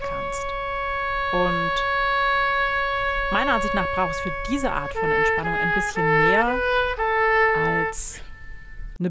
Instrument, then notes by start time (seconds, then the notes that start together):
oboe
0.00 C#5
4.94 A4
5.43 G#4
5.95 A4
6.47 B4
6.97 A4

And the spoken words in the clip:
kannst. Und meiner Ansicht nach braucht es für diese Art von Entspannung ein bisschen mehr als eine